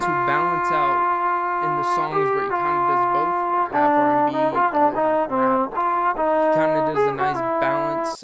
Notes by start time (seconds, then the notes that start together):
0.00 F4
2.12 G4
2.50 F4
3.72 D4
4.33 D#4
4.54 F4
4.72 D4
4.95 D#4
5.29 C4
5.75 F4
6.16 D#4
6.94 G#4
7.18 F#4
7.35 E4